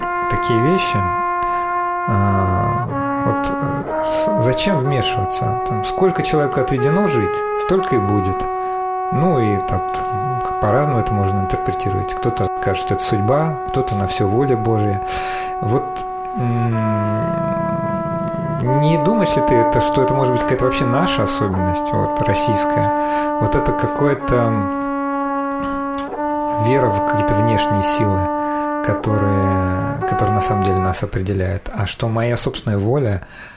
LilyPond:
\new Staff \with { instrumentName = "trombone" } { \time 4/4 \tempo 4 = 62 f'2. cis'4 | dis'4 fis'2 gis'4 | fis'1~ | fis'1~ |
fis'4~ fis'16 e'2 d'8.~ | d'4~ d'16 cis'4 d'4.~ d'16~ | d'4 cis'2 d'4~ | d'2 cis'4 fis'4 | }